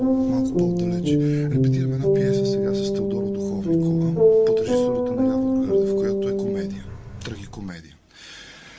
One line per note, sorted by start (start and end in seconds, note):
0.00 0.50 C4
0.54 1.03 F3
1.03 1.52 D3
1.52 2.02 C3
2.02 3.65 G3
3.65 4.15 E3
4.15 4.66 A3
4.67 5.17 B3
5.17 5.67 C4
5.68 6.69 G3